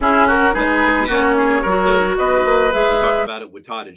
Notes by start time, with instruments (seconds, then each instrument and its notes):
0.00 bassoon C#4, clarinet C#4, oboe E4, flute G#4
0.27 oboe F#4, flute A#4
0.52 bassoon G#3, clarinet D#4, oboe G#4, flute B4
1.07 bassoon A#3, clarinet C#4, oboe F#4, flute C#5
1.37 oboe G#4
1.62 bassoon F#3, clarinet F#4, oboe A#4
2.17 bassoon B3, oboe B4, flute D#5
2.45 bassoon A#3
2.71 bassoon G#3, clarinet G#4, flute E5